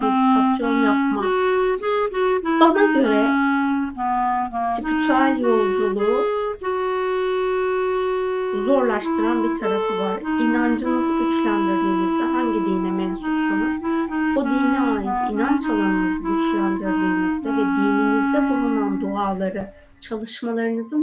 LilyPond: \new Staff \with { instrumentName = "clarinet" } { \time 4/4 \tempo 4 = 100 c'4 cis'4 fis'4 gis'8 fis'8 | e'8 dis'8 cis'4. b4 ais8 | dis'4 fis'4 gis'4 fis'4~ | fis'2. e'4 |
a'4 dis'4 e'2~ | e'2 dis'4 e'8 dis'8 | cis'4 b8 cis'8 dis'4 e'4 | dis'4 cis'2. | }